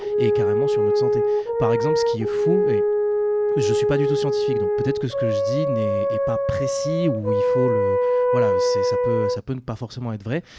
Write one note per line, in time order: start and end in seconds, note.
0.00 1.45 G#4
1.45 2.18 A#4
2.20 5.09 G#4
5.10 7.23 C#5
7.23 9.40 B4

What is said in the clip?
et carrément sur notre santé. Par exemple, ce qui est fou, et je suis pas du tout scientifique, donc peut-être que ce que je dis n'est est pas précis ou il faut le voilà, ça peut ça peut ne pas forcément être vrai,